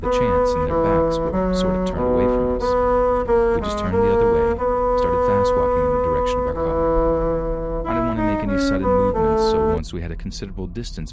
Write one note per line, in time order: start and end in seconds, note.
0.02 0.68 B3
0.68 1.31 E3
1.31 1.94 F#3
1.94 2.59 B2
2.59 3.24 B3
3.26 3.59 A#3
3.60 3.91 G#3
3.91 4.56 A#3
4.57 6.53 B3
6.54 7.83 E3
7.83 8.16 E4
8.16 8.46 D#4
8.46 8.78 C#4
8.81 9.12 B3
9.12 9.78 A3